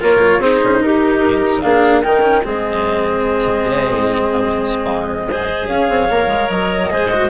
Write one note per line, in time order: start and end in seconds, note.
0.00 0.39 A#3
0.00 0.41 F4
0.00 0.40 A#4
0.00 0.41 C#5
0.39 0.59 C4
0.39 1.62 D#4
0.39 0.81 G#4
0.39 0.82 C5
0.63 0.79 C#4
0.79 1.60 D#4
0.79 1.61 G4
0.79 1.61 A#4
1.61 2.04 A#3
1.61 2.03 D4
1.61 2.01 G#4
1.61 2.02 F5
2.01 2.45 D#3
2.01 2.21 D#4
2.01 2.41 A#4
2.01 2.43 G5
2.21 2.41 C#4
2.44 5.68 G#3
2.44 5.27 C4
2.44 5.28 G#4
2.44 5.68 D#5
5.28 6.10 G#4
5.28 5.68 C5
5.68 5.88 C#4
5.68 6.89 C#5
5.68 6.49 F5
5.89 6.09 C4
6.10 6.27 A#3
6.10 6.90 A#4
6.27 6.47 G#3
6.49 6.90 F#3
6.49 7.29 D#5
6.90 7.29 G#3
6.90 7.10 G#4
6.90 7.29 C5
7.11 7.29 F#4